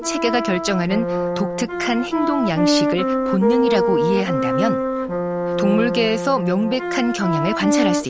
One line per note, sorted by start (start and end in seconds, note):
0.00 0.85 E4
0.88 1.67 F3
1.67 2.09 F4
2.10 2.52 E4
2.54 2.96 D4
2.96 3.38 C4
3.40 4.24 A#3
4.25 5.07 C4
5.07 6.76 F3
6.77 7.19 F4
7.19 7.60 E4
7.60 8.02 D4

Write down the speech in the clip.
체계가 결정하는 독특한 행동 양식을 본능이라고 이해한다면 동물계에서 명백한 경향을 관찰할 수